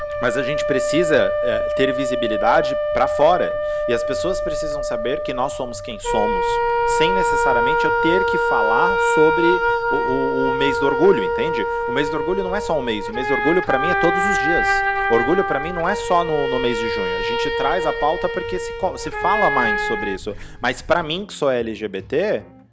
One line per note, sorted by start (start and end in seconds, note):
0.00 6.00 D5
6.04 13.13 A#4
13.13 13.67 G#4
13.67 15.84 G4
15.84 19.11 A#4
19.12 20.21 G#4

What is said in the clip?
Mas a gente precisa é, ter visibilidade para fora. E as pessoas precisam saber que nós somos quem somos. Sem necessariamente eu ter que falar sobre o, o- o mês do orgulho, entende? O mês do orgulho não é só um mês. O mês do orgulho para mim é todos os dias. Orgulho para mim não é só no, no mês de junho. A gente traz a pauta porque se, se fala mais sobre isso. Mas para mim, que sou LGBT,